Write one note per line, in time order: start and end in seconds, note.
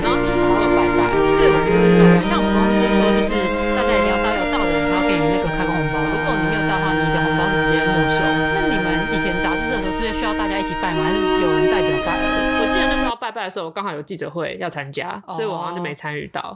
0.00 1.12 A#2
0.00 1.09 D4
0.00 1.10 F4
0.00 2.20 A#4
1.10 1.67 D#3
1.10 4.37 D#4
1.10 1.65 G4
1.65 2.21 F3
1.65 2.20 G#4
2.21 3.25 G3
2.21 3.28 A#4
2.21 3.30 D#5
3.25 4.34 G#3
3.25 4.37 C5
3.25 5.45 F5
4.37 5.45 A#3
4.37 5.46 D4
4.37 10.92 A#4
5.45 9.81 D#3
5.45 10.91 D#4
5.45 9.82 G5
9.82 12.00 D#4
9.82 12.02 A#5
10.91 12.00 F#4
10.91 13.10 D#5
12.02 13.10 C4
12.02 13.10 D#4
12.02 13.10 G#5